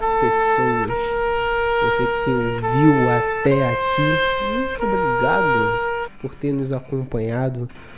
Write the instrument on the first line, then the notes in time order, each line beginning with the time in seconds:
oboe
0.00 A4
0.88 A#4
2.62 A4
3.49 C5
4.79 A#4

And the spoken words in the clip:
pessoas. Você que ouviu até aqui, muito obrigado por ter nos acompanhado.